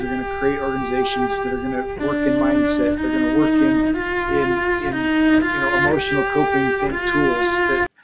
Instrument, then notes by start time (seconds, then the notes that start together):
cello
0.00 G4
1.99 D4
2.97 D#4
3.94 F4
4.92 D#4
5.41 F4
5.91 G4
6.90 F4